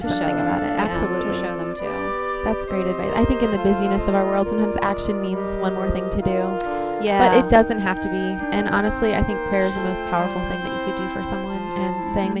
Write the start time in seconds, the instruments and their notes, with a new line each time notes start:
0.00 clarinet D4, bassoon D4, oboe A4, flute F5
0.88 bassoon C4, clarinet F4, flute D5
1.75 bassoon B3, oboe D5
1.81 clarinet G4
2.66 bassoon C4, oboe C5, flute D#5
3.08 bassoon A#3
3.54 bassoon A3, clarinet F4, flute F5
3.97 flute D#5
4.42 bassoon A#3, oboe A#4, flute D5
4.85 bassoon G#3
5.29 bassoon G3, clarinet G4, flute D#5
5.74 bassoon F3
6.18 bassoon D#3, clarinet F4, flute F5
6.63 bassoon D3
7.05 bassoon D#3, clarinet D#4, flute G5
7.94 bassoon D#4
8.38 bassoon D4
8.83 bassoon C4, oboe C5
9.27 bassoon A#3
9.74 bassoon A3, clarinet F4
10.16 bassoon G3
10.59 bassoon C4, clarinet E4
11.48 bassoon F3, clarinet F4, flute A5
11.94 clarinet E4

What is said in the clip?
something about it. Yeah, Absolutely. to show them too. That's great advice. I think in the busyness of our world, sometimes action means one more thing to do. Yeah, But it doesn't have to be. And honestly, I think prayer is the most powerful thing that you could do for someone. And saying that